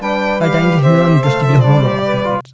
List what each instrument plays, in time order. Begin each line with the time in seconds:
0.00 bassoon G3, trombone D4, saxophone B4, violin G5
0.40 trombone G4, violin F5
0.81 bassoon C4, saxophone C5, violin E5
1.22 bassoon A3, trombone A4, violin F5
1.43 bassoon F3, violin E5
1.59 bassoon G3, trombone D4, violin D5
1.83 trombone G4
2.04 saxophone B4
2.24 trombone F4